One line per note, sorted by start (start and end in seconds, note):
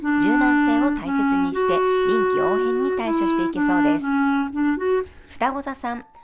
0.00 1.00 D4
1.03 1.51 C#4
1.51 3.01 F#4
3.02 3.52 E4
3.52 3.99 D4
3.99 4.49 C#4
4.52 4.77 D4
4.77 5.02 F#4